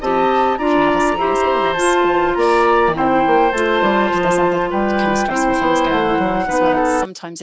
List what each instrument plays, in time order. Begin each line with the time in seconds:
0.00 bassoon C4, clarinet G4, oboe D#5, flute A5
0.57 bassoon D4, clarinet F4, oboe D5, flute A#5
1.17 bassoon E4, clarinet G4, oboe C5
1.73 clarinet F4, bassoon F4, flute A5
2.34 bassoon A#3, oboe D5, flute A#5
2.91 bassoon C4, clarinet E4, oboe C5, flute G5
3.26 bassoon A#3
3.52 bassoon A3, clarinet F4, flute A5
3.81 bassoon G3
4.12 bassoon F3
4.70 bassoon G3, oboe B4, flute G5
5.27 bassoon C4, clarinet E4, oboe C5
5.61 bassoon B3
5.88 bassoon A3, flute F#5
6.18 bassoon F#3
6.46 bassoon B3, clarinet D#4, oboe B4
6.75 oboe A4